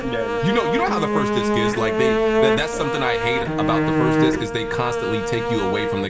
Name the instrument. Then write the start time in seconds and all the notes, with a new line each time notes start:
cello
0.00 A#3
0.87 G#3
1.74 A3
2.58 A#3
3.46 D#3
4.35 A#3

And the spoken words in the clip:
Yeah, yeah. You know, you know how the first disc is. Like they that that's Yeah. something I hate about the first disc is they constantly take you away from the